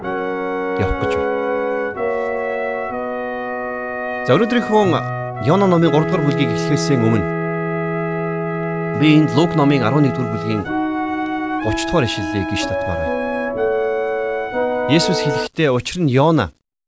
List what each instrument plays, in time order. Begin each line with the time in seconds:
0.00 tuba F#3, trombone C#4, horn A#4, trumpet F#5
0.97 tuba G#3, horn B4
1.93 tuba A#3, trombone F#4, horn C#5, trumpet E5
2.89 tuba B3, horn B4, trumpet D#5
4.84 tuba B2
5.35 trumpet E5
5.79 tuba E3, trombone G#4
10.64 tuba D#4, trombone F#4, trumpet F#5
11.59 trombone E4, tuba E4, trumpet G#5
12.12 tuba D#4
12.58 tuba C#4, horn C#5
13.04 tuba B3
13.54 tuba A3, trumpet F#5
14.52 tuba B3, trombone D#4, horn B4
14.99 horn A4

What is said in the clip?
явах гэж байна. За өнөөдрийнхөө Йона номын 3 дугаар бүлгийг эхлэхээс өмнө би энд Лук номын 11 дугаар бүлгийн 30 дугаар ишлэлийг гიშ татмаар байна. Есүс хэлэхдээ учир нь Йона